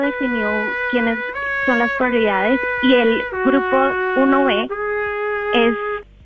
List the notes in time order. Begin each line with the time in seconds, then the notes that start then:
0.02 B4
1.33 C#5
2.01 B4
3.32 F#4
4.69 G#4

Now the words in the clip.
definió quiénes son las prioridades y el grupo 1B es